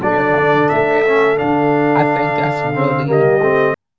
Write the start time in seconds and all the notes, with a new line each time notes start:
0.00 F#3 D4 A4 D5
0.34 D3
0.69 A3 E5
1.06 C#4
1.37 D3 D4 F5
2.75 C4
3.06 G3 A#3 G4 D#5
3.40 A3 C4